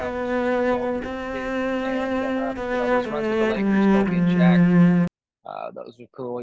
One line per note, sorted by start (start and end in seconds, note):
0.00 1.02 B3
1.04 2.56 C4
2.56 3.05 B3
3.05 3.55 A3
3.55 4.06 G3
4.06 5.08 F3